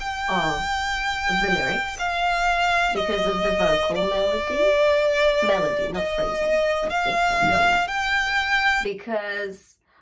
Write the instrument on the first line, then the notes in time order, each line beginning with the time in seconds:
violin
0.00 G5
1.99 F5
2.96 D#5
3.95 D5
5.94 D#5
6.89 F5
7.87 G5